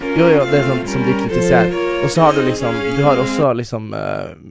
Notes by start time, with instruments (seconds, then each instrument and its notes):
0.00 cello A#3, viola C#4, violin F4 A#4
0.40 cello A3, viola C4, violin F5
0.85 cello G3, viola C#4, violin A#4
1.08 violin A#4
1.27 cello F3, viola F4, violin A4 C5
1.69 cello A#3, violin A#4 C#5
2.13 cello C4, viola D#4, violin G#4 D#5
2.57 viola C#4, cello C#4, violin F5
3.01 cello G#3, viola C4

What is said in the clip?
Jo, jo, det er sånn som de kritiserer. Og så har du liksom Du har også liksom uh,